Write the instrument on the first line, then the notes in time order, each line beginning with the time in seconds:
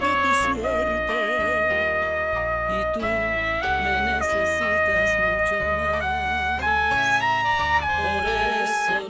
trumpet
0.00 C#5
0.63 D#5
3.01 E5
3.61 F#5
4.20 D#5
6.00 F#5
6.61 G#5
7.21 A#5
7.81 G#5